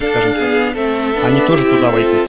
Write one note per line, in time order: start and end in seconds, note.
0.00 0.35 D4
0.00 0.75 D4
0.00 0.34 A4
0.00 0.75 F5
0.34 0.75 B3
0.34 0.72 G#4
0.73 1.14 A3
0.73 1.13 C4
0.73 1.47 A4
0.73 2.27 E5
1.14 1.52 B3
1.14 1.52 D4
1.47 1.90 E4
1.47 1.85 G4
1.55 2.27 C4
1.89 2.27 F4
1.89 2.27 A4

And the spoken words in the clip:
скажем так, они тоже туда войдут.